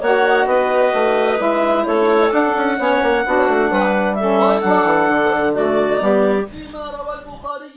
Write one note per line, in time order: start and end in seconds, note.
0.00 0.46 A#3
0.00 1.37 F#4
0.00 0.46 C#5
0.00 0.46 F#5
0.46 0.92 B3
0.46 1.85 B4
0.46 1.38 D#5
0.93 1.39 A3
1.37 1.86 G#3
1.37 2.29 E4
1.37 1.85 E5
1.85 2.31 A3
1.85 2.78 A4
1.85 2.31 C#5
2.30 2.76 D4
2.30 2.55 D4
2.30 4.14 F#5
2.55 2.79 C#4
2.77 3.02 B3
2.77 3.24 C#4
2.77 3.25 C#5
3.02 3.25 A#3
3.25 3.48 B3
3.25 4.17 D4
3.25 3.69 F#4
3.48 3.70 A3
3.69 4.62 G3
3.69 4.15 B4
4.14 4.61 C#4
4.14 5.54 A4
4.14 4.60 E5
4.60 4.84 F#3
4.60 5.53 D4
4.60 5.53 F#5
4.84 5.07 E3
5.07 6.00 D3
5.53 5.99 A3
5.53 6.00 F#4
5.53 6.46 D5
6.00 6.47 G3
6.00 6.46 B3
6.00 6.48 G4